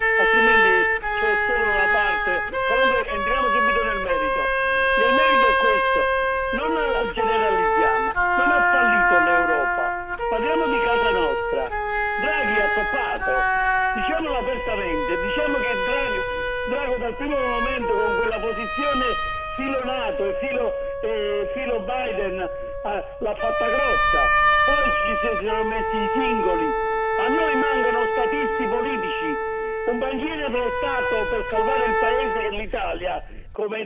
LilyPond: \new Staff \with { instrumentName = "oboe" } { \time 4/4 \tempo 4 = 59 a'4 gis'4. c''8 cis''4 | c''2~ c''8 ais'8 a'4 | f'2 ais'4. gis'8~ | gis'4 fis'4 b'2~ |
b'4 cis''8 ais'8 dis''4. cis''8~ | cis''2. d''4~ | d''4 a'2.~ | a'2 b'4 a'4 | }